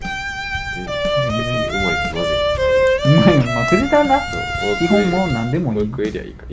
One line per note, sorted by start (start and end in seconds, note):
0.01 0.87 G5
0.87 1.29 D5
1.29 1.69 D#5
1.69 2.12 F5
2.15 2.56 D5
2.56 2.98 C5
2.98 3.41 D5
3.45 3.83 E5
3.83 5.54 F5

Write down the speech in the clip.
全全然。うまいもまずいもない、うまいよまあくじだな。基本もう何でもいい、俺食えりゃいいから。